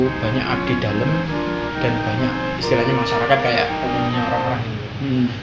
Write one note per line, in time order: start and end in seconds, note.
0.00 0.43 G#3
0.00 0.41 D#4
0.00 0.43 C5
0.00 1.73 G#5
0.41 0.84 C#4
0.41 0.85 F4
0.41 0.84 C#5
0.84 1.27 C4
0.84 1.28 D#4
0.84 1.27 C5
1.27 1.72 D4
1.27 1.71 F4
1.27 2.14 A#4
1.71 2.58 D#4
1.71 2.17 D#4
1.71 2.16 G5
2.16 2.60 C4
2.16 2.60 C5
2.16 2.60 G#5
2.59 3.68 A#3
2.59 3.02 F4
2.59 3.67 D5
2.59 3.25 A#5
3.06 4.12 A#4
3.26 3.67 F5
3.67 3.89 D#4
3.67 4.54 D#5
3.67 4.10 G5
3.89 4.11 D4
4.11 4.55 C4
4.11 4.55 C5
4.11 4.54 A5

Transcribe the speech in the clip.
banyak abdi dalam dan banyak istilahnya masyarakat kayak umumnya orang-orang ini Hmm.